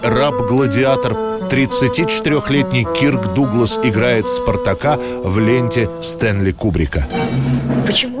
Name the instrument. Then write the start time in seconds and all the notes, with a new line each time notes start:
bassoon
0.00 A3
0.28 B3
0.55 C#4
0.85 B3
1.11 A3
1.39 F#3
1.68 B3
1.96 A3
2.26 G#3
2.53 F#3
2.82 E3
3.10 F#3
3.40 G#3
3.68 A3
3.92 F#3
4.20 B3
4.80 B2
5.34 E3